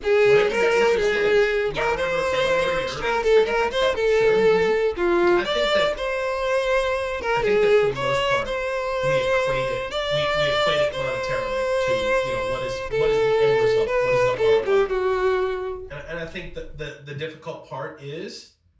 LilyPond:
\new Staff \with { instrumentName = "violin" } { \time 4/4 \tempo 4 = 121 gis'4 ais'4 gis'4. ais'8 | c''2 ais'8 a'8 ais'8 c''8 | a'2 f'4 d''4 | c''2~ c''8 ais'8 gis'4 |
cis''4 c''2. | d''2 c''2~ | c''2 a'2 | b'4 a'8 g'8 fis'2 | }